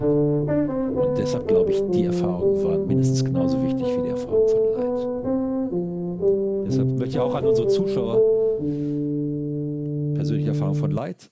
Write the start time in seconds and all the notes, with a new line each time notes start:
0.00 D3
0.47 D4
0.68 C4
0.95 B3
1.46 A3
1.65 G3
1.87 F3
2.40 G3
2.87 C3
3.34 C4
3.80 B3
4.30 A3
4.76 B3
5.23 C4
5.70 F3
6.20 G3
6.68 C3
7.13 B3
7.41 A3
7.63 G3
8.11 A3
8.58 D3